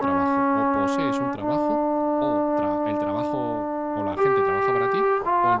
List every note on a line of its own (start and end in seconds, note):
0.00 1.39 C#4
1.39 4.17 D4
4.17 5.21 G4
5.25 5.59 F4